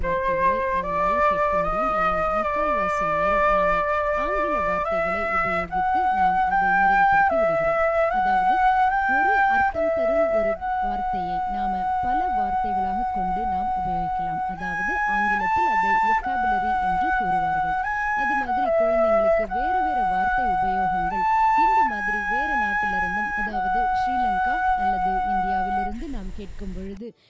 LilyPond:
\new Staff \with { instrumentName = "flute" } { \time 4/4 \tempo 4 = 74 c''4 d''4 dis''4 d''4~ | d''2 e''4 fis''4 | g''4 e''4 fis''4 g''4 | e''4 fis''2.~ |
fis''2 gis''4 a''4 | fis''2 gis''8. fis''16 e''4 | fis''2 a''4 gis''4~ | gis''4 fis''2. | }